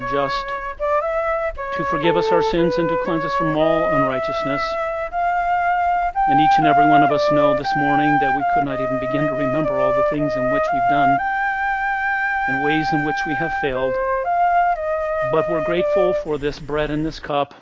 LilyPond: \new Staff \with { instrumentName = "flute" } { \time 4/4 \tempo 4 = 118 cis''4. d''8 e''4 cis''4 | a'4 b'4 cis''4 dis''4 | e''2 f''2 | g''4 f''4 d''4 g''4~ |
g''8 f''8 dis''2 d''4 | dis''4 f''4 g''2~ | g''2. c''4 | f''4 dis''2 d''4 | }